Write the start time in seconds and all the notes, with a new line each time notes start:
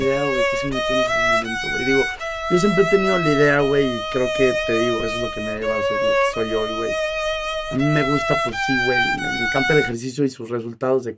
0.00 C#5
0.71 D#5
1.07 E5
1.44 F#5
2.19 E5
3.58 D#5
5.62 C#5
6.33 D#5
7.79 E5
8.52 G5
9.17 F#5